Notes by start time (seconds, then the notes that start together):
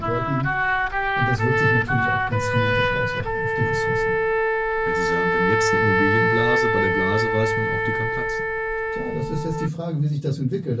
0.00 E4
0.44 F#4
0.91 G4
1.38 A4
1.87 F#4
2.30 B4
3.24 A4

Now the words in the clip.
deuten. Und das wirkt sich natürlich auch ganz dramatisch aus, auch auf die Ressourcen. Wenn Sie sagen, wir haben jetzt eine Immobilienblase, bei der Blase weiß man auch, die kann platzen. Tja, das ist jetzt die Frage, wie sich das entwickelt.